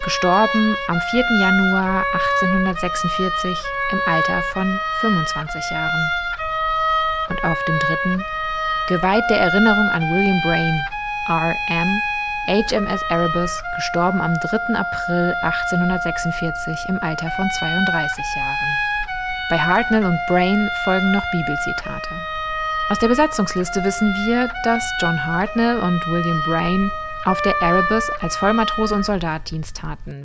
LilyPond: \new Staff \with { instrumentName = "oboe" } { \time 4/4 \tempo 4 = 66 cis''4 f''4 cis''4 dis''4 | cis''4 dis''4 f''4 dis''4 | cis''4 dis''4 f''4 g''4 | gis''2 dis''4 f''4~ |
f''2. fis''4 | gis''4 fis''4 f''2 | dis''2 f''4 fis''4 | dis''2 d''4 dis''4 | }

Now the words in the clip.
gestorben am 4. Januar 1846 im Alter von 25 Jahren. Und auf dem dritten geweiht der Erinnerung an William Brain, RM, HMS Erebus, gestorben am 3. April 1846 im Alter von 32 Jahren. Bei Hartnell und Brain folgen noch Bibelzitate. Aus der Besatzungsliste wissen wir, dass John Hartnell und William Brain auf der Erebus als Vollmatrose und Soldat Dienst taten,